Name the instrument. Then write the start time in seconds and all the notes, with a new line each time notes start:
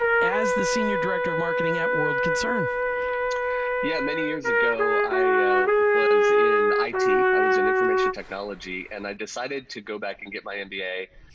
trumpet
0.00 A#4
0.31 B4
4.44 A#4
4.78 G#4
5.11 F#4
5.66 G#4
6.93 F#4